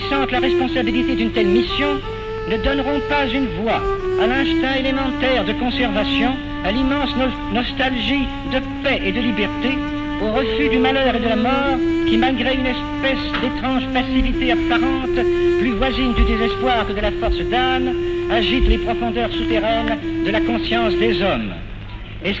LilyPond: \new Staff \with { instrumentName = "viola" } { \time 4/4 \tempo 4 = 90 g'8 f'8 e'4 f'8 g'8 a'4~ | a'4. g'8 fis'8 e'8 d'4~ | d'8 cis'4 d'2 cis'8~ | cis'4. d'2 a8~ |
a8 b4 e'4 d'4.~ | d'8 c'4 e'4 f'4 g'8~ | g'4. f'2~ f'8~ | f'4 e'8 d'8 e'4 f'4 | }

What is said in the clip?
sentent la responsabilité d'une telle mission ne donneront pas une voix à l'instinct élémentaire de conservation, à l'immense nostalgie de paix et de liberté, au refus du malheur et de la mort, qui, malgré une espèce d'étrange passivité apparente, plus voisine du désespoir que de la force d'âme, agite les profondeurs souterraines de la conscience des hommes. Est-ce